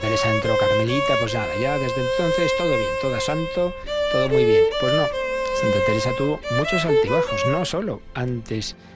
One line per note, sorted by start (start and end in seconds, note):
0.00 0.42 C#5
0.42 0.85 C5
0.87 1.27 C#5
1.27 3.84 C5
3.86 4.29 D5
4.29 4.71 A4
4.71 5.12 D5
5.12 6.40 C5
6.43 6.64 D5
6.64 6.85 E5
6.87 7.06 A4
7.06 7.26 B4
7.26 7.69 C#5